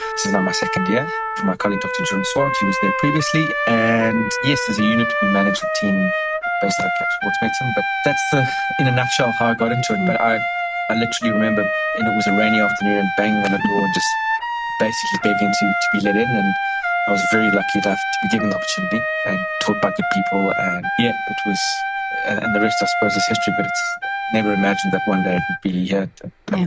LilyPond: \new Staff \with { instrumentName = "trumpet" } { \time 4/4 \tempo 4 = 75 a'2 b'4 c''4 | d''4 b'4 d''4 dis''4 | f''4 g''2. | f''2 dis''4 f''4 |
g''4 a''4 ais''4 f''4 | g''4 f''4 g''4 dis''4~ | dis''4 f''4 g''2 | f''2 g''2 | }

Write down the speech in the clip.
This is now my second year from my colleague, Dr. Jeroen Swart, who was there previously. And yes, as a unit, we manage a team based out of Cape Sports Medicine. But that's the, in a nutshell, how I got into it. Mm. But I, I literally remember, and it was a rainy afternoon and banging on the door and just basically begging to, to be let in. And I was very lucky enough to be given the opportunity and taught by good people. And yeah, it was, uh, and the rest, I suppose, is history, but it's never imagined that one day it would be here at yeah.